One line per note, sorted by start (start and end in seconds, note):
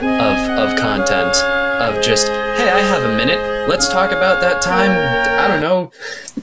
0.00 0.94 C4
0.00 4.69 G#4
0.00 0.95 D#5
0.00 0.47 G#5
0.47 0.94 F#5
0.94 1.88 C#4
0.94 1.89 C#5
0.94 1.87 F5
1.87 3.77 G#3
1.87 3.79 C5
1.87 3.75 D#5
3.77 4.70 C#4
3.77 5.62 C#5
3.77 4.70 F5
4.70 5.62 A#3
4.70 5.62 A#4
4.70 5.62 G5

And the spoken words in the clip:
of of content of just, hey, I have a minute. Let's talk about that time. I don't know